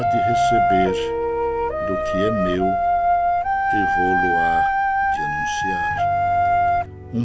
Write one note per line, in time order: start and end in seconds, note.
0.00 0.85 F5
0.85 1.69 A#4
1.69 2.55 D#5
2.57 3.43 F5
3.43 5.14 G5
5.14 5.98 G#5
5.98 6.83 F5